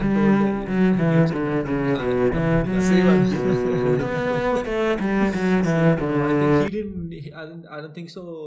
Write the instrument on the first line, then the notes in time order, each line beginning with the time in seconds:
cello
0.00 G3
0.67 F#3
0.98 E3
1.32 D3
1.65 C#3
1.98 B2
2.32 E3
2.65 F#3
3.34 B2
4.00 B3
4.65 A3
4.99 G3
5.34 F#3
5.64 E3
5.99 D3